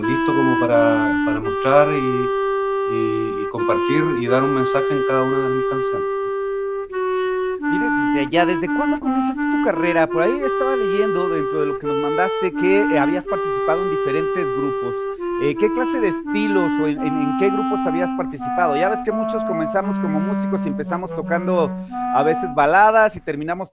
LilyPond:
\new Staff \with { instrumentName = "clarinet" } { \time 4/4 \tempo 4 = 85 e'4 d'4 g'2~ | g'4 f'4 g'2~ | g'4.~ g'16 fis'4 d'4 e'16~ | e'16 d'8 c'8 d'8 e'8 f'8 g'4~ g'16~ |
g'8. a'4 d'4 g'4~ g'16~ | g'4. f'8 e'4 d'4 | c'2 b4 a4 | g4. fis16 e16 fis4 b4 | }